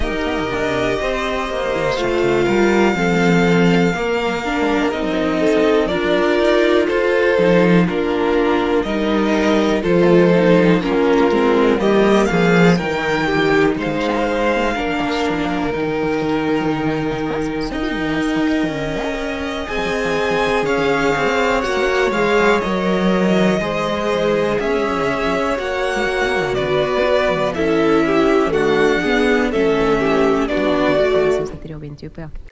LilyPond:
<<
  \new Staff \with { instrumentName = "violin" } { \time 4/4 \tempo 4 = 61 dis''2 f''2~ | f''4 dis''4 d''4 c''4 | ais'4 dis''4 c''4 ais'4 | dis''8 f''8 g''4 f''2 |
g''1 | gis''4 f''4 fis''8 f''8 dis''4~ | dis''4 e''4 fis''4 d''4 | e''4 fis''4 e''4 d''4 | }
  \new Staff \with { instrumentName = "violin" } { \time 4/4 ais'4 c''4. ais'8 a'4 | ais'4. a'8 ais'4 a'4 | f'4 ais'4 a'4 f'4 | g'8 gis'8 ais'8 g'8 c''4 ais'4~ |
ais'2 dis''2~ | dis''4 cis''2. | c''4 cis''2 b'4 | a'8 g'8 fis'8 gis'8 a'8 g'8 fis'4 | }
  \new Staff \with { instrumentName = "viola" } { \time 4/4 g'2 f'4 c'4 | ais8 d'8 dis'4 f'4. dis'8 | d'4 dis'4 f'8 dis'8 cis'8 c'8 | ais4 dis'2 d'4 |
dis'2 ais'2 | gis'2 fis'8 gis'8 ais'4 | gis'2 fis'2 | e'4 a8 b8 cis'4 d'8 fis'8 | }
  \new Staff \with { instrumentName = "cello" } { \time 4/4 dis'8 d'8 c'8 ais8 a8 g8 f4 | ais4 c'4 d'8 dis'8 f'8 f8 | ais4 g4 f4 ais8 gis8 | g8 f8 dis4 gis4 ais4 |
dis2 dis'4 cis'4 | c'4 cis'8 c'8 ais8 gis8 fis4 | gis4 cis'4 ais4 b4 | cis'4 d'4 a4 b8 a8 | }
>>